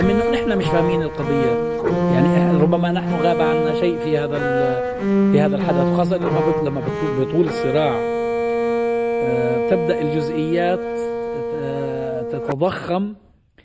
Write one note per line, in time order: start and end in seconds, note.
0.00 0.62 A#3
0.63 1.23 D#3
1.23 1.86 A#3
1.89 3.10 F3
3.10 4.35 A#3
4.37 4.98 B3
4.98 5.61 G3
5.61 6.23 F3
6.29 6.86 D#3
6.86 7.48 G#3
7.49 12.49 A#3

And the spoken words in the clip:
أم أنه نحن مش فاهمين القضية؟ يعني ربما نحن غاب عنا شيء في هذا في هذا الحدث وخاصة لما لما بطول الصراع آه، تبدأ الجزئيات آه، تتضخم